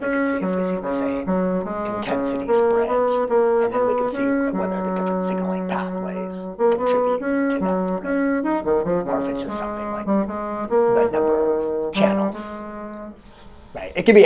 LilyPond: \new Staff \with { instrumentName = "bassoon" } { \time 4/4 \tempo 4 = 146 cis'4 fis4 cis4 fis4 | gis4 cis4 ais4 b4 | ais4 b4 cis'4 fis4~ | fis1 |
ais8 b4 cis'4 fis4 cis'8~ | cis'8 dis'8 dis8 f8 cis4 gis4~ | gis8 g8 gis4 ais4 dis4~ | dis4 g4 gis2 | }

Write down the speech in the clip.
we can see if we see the same intensity spread, and then we can see whether the different signaling pathways contribute to that spread, or if it's just something like the number of channels, right? It could be